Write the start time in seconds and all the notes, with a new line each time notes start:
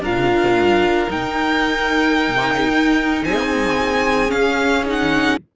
0.00 D4 F4 A#4 F5
1.08 D#4 G5
3.24 C4 G#4 G#5
4.27 C#4 F5
4.85 D#4 F#5